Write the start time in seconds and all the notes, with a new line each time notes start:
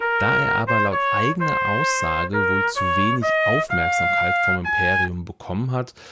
0.00 A#4
0.66 C5
0.91 C#5
1.40 C5
2.32 A#4
2.74 C#5
3.21 D#5
3.69 F5
4.63 G#5